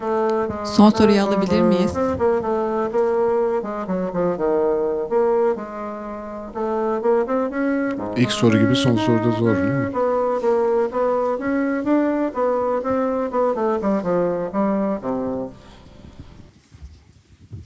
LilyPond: \new Staff \with { instrumentName = "bassoon" } { \time 4/4 \tempo 4 = 124 a4 gis4 a8 g8 f4 | c'8 ais8 a4 ais4. gis8 | fis8 f8 dis4. ais4 gis8~ | gis4. a4 ais8 c'8 cis'8~ |
cis'8 gis,8 gis8 cis'4 dis'4 cis'8~ | cis'8 b4 ais4 b4 cis'8~ | cis'8 d'4 b4 c'4 b8 | a8 g8 f4 g4 c4 | }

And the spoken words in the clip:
Son soruyu alabilir miyiz? İlk soru gibi son soruda zor değil mi?